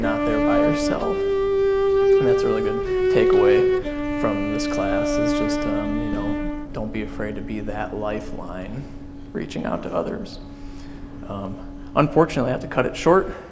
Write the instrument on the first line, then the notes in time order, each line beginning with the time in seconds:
viola
0.02 D4
1.00 G4
2.85 F#4
3.83 D4
6.66 C#4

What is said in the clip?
not there by yourself. And that's a really good takeaway from this class is just, um, you know, don't be afraid to be that lifeline, reaching out to others. Um, unfortunately, I have to cut it short